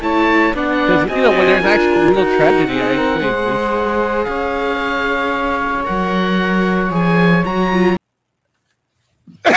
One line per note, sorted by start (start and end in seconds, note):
0.00 0.53 A3
0.00 0.54 E4
0.00 0.54 C#5
0.00 0.54 A5
0.54 1.07 B3
0.54 1.07 D4
0.54 1.07 D5
0.54 1.07 F#5
1.07 1.60 C4
1.07 1.62 F#4
1.07 1.60 D#5
1.07 2.14 G#5
1.60 2.13 D4
1.60 2.15 F4
1.60 2.66 A#4
2.15 2.67 D#4
2.15 2.67 F#4
2.15 4.24 F#5
2.67 3.20 C4
2.67 3.20 D#4
2.67 2.94 G#4
2.94 3.20 A#4
3.20 4.26 G#3
3.20 5.83 G#4
3.20 4.27 C5
4.24 5.87 C#4
4.24 7.97 C#5
4.24 5.83 F5
5.83 6.90 F#3
5.83 6.89 A#4
5.83 6.92 F#5
6.90 7.43 F3
6.90 7.43 G#4
6.90 7.45 G#5
7.45 7.97 F#3
7.45 7.72 F#4
7.45 7.97 A#5
7.72 7.97 F4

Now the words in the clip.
Because you know when there's actual real tragedy, I play this one. Where is it?